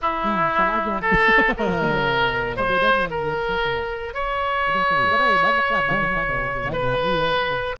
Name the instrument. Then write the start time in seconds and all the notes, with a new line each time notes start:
oboe
0.01 E4
1.01 A4
1.57 A#4
2.56 C5
3.10 A#4
4.14 C#5
6.72 B4